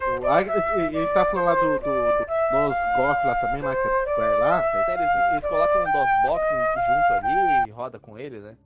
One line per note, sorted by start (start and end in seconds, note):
0.00 0.21 C5
0.23 0.45 D5
0.47 0.92 E5
0.93 1.35 D5
1.35 1.80 C5
1.82 2.27 D5
2.27 2.68 E5
2.68 3.59 F5
3.61 4.06 C5
4.06 4.51 D5
4.51 4.95 E5
4.95 5.40 F5
5.42 5.85 D5
5.85 6.30 G5
6.33 6.75 D#5
6.75 7.20 F5
7.22 7.65 G5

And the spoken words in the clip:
O, ele tá falando lá do, do, do nos golf lá também, lá, que é Square lá. daí- Eles, eles colocam um DOSBox em- junto ali e roda com ele, né?